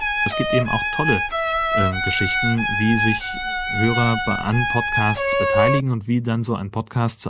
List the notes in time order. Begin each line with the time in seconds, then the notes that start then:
0.00 G#5
0.30 D#5
0.65 G#5
1.31 E5
1.92 F#5
2.57 G#5
3.20 F#5
4.52 G#5
5.16 C#5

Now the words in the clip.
Es gibt eben auch tolle ähm, Geschichten, wie sich Hörer an Podcasts beteiligen und wie dann so ein Podcast zu